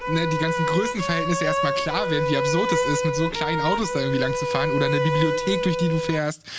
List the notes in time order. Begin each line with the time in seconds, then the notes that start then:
0.00 B4
0.98 C#5
1.88 B4
3.33 A#4
3.82 B4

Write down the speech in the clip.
ne, die ganzen Größenverhältnisse erstmal klar werden, wie absurd es ist, mit so kleinen Autos da irgendwie lang zu fahren oder eine Bibliothek, durch die du fährst.